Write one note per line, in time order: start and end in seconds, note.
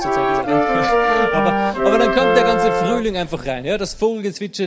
0.00 0.45 E4
0.00 0.44 G4
0.00 0.44 C#5
0.00 0.42 G5
0.42 0.66 D4
0.42 0.87 A4
0.42 1.73 D5
0.42 1.28 F5
0.66 0.88 C4
0.88 1.07 A#3
0.88 1.74 A#4
1.07 1.29 A3
1.30 1.74 G3
1.30 1.74 G5
1.73 2.17 C4
1.73 2.17 G4
1.73 3.02 C5
1.73 2.16 E5
2.16 3.04 F3
2.16 3.03 A4
2.16 3.03 F5